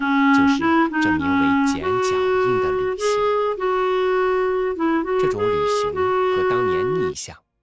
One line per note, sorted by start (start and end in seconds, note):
0.00 0.58 C#4
0.59 0.88 E4
0.90 1.18 D#4
1.18 1.77 C#4
1.80 2.97 F#4
2.97 3.56 G#4
3.57 4.76 F#4
4.76 5.03 E4
5.03 5.33 F#4
5.35 5.92 G#4
5.92 7.11 F#4